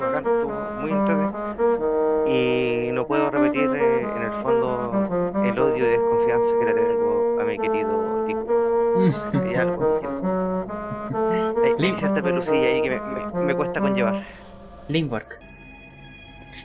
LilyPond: \new Staff \with { instrumentName = "bassoon" } { \time 4/4 \tempo 4 = 135 c'8 ais8 gis4 g4 gis8 ais8 | dis2. dis'8 d'8 | c'8 ais8 gis4 ais8 gis8 g8 f8 | g8 dis8 ais2.~ |
ais4 a2 ais4~ | ais8 gis8 fis8 f8 dis8 cis8 fis4 | gis4 a4 ais8 gis8 g8 f8 | dis4 gis4 f4 g4 | }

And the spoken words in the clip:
bacán, estuvo muy entretenido. Y no puedo repetir eh, en el fondo el odio y desconfianza que le tengo a mi querido Lingworth. No sé, hay algo ahí que no. Hay, hay cierta pelucilla ahí que me, me- me cuesta conllevar. Lindbergh.